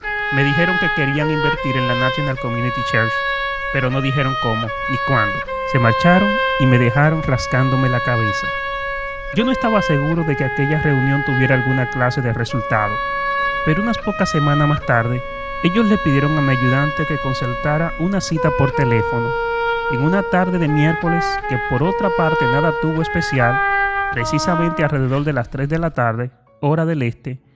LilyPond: \new Staff \with { instrumentName = "oboe" } { \time 4/4 \tempo 4 = 77 gis'4. ais'8 c''4 cis''4~ | cis''4 dis''4 cis''4 c''4~ | c''4 cis''2. | c''4 gis'2. |
cis''2 dis''4 cis''4~ | cis''2.~ cis''8 b'8 | ais'2~ ais'8 gis'8 g'8 gis'8 | ais'4. gis'8 g'4 dis'4 | }